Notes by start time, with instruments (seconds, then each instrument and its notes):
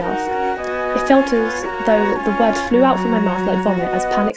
0.00 cello D#4 F#4, flute A#4 F#5
0.32 cello C#4
0.55 cello B3, flute D#5 G#5
1.09 cello C#4 F4, flute C#5
1.36 cello B3
1.63 cello A#3 F#4, flute A#5
1.92 cello B3
2.15 cello C#4 F4, flute G#5
2.71 cello F#3 F#4, flute A#5
3.76 cello B3, flute D#5 F#5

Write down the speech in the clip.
asked. It felt as though the words flew out from my mouth like vomit as panic